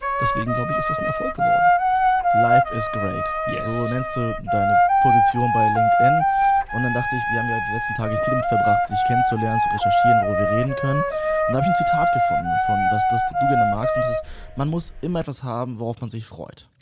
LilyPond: \new Staff \with { instrumentName = "flute" } { \time 4/4 \tempo 4 = 135 cis''4 dis''2 f''4 | fis''4 f''4 dis''2~ | dis''2 f''4 g''4 | gis''4 f''4 g''4 gis''4~ |
gis''2 dis''4 f''4 | fis''4 gis''4 f''4 dis''4 | cis''4 dis''4 f''2 | fis''2 f''4 dis''4 | }